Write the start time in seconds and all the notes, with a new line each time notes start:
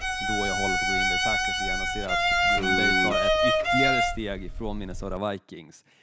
0.00 F#5
2.08 F5
2.62 F#5
3.10 D#5
3.64 F5